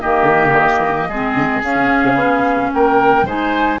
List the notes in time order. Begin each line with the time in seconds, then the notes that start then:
0.00 D#3 A#3 G4 D#5
1.08 G#3 C4 G#4
1.62 C#4 F5
2.14 B3
2.73 A#3 A#4 G5
3.25 G#3 D#4 C5 G#5